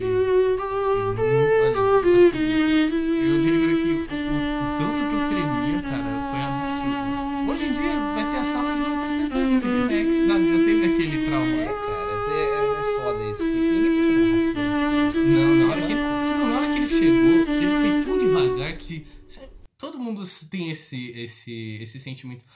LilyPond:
\new Staff \with { instrumentName = "viola" } { \time 4/4 \tempo 4 = 103 fis'4 g'4 a'4 g'8 f'8 | dis'4 e'2 d'4~ | d'2 cis'2~ | cis'4 d'2. |
c'8 b8 e'2 dis'4 | gis'2. e'4~ | e'4 d'4 e'4 d'4~ | d'4 e'4 d'4 fis'4 | }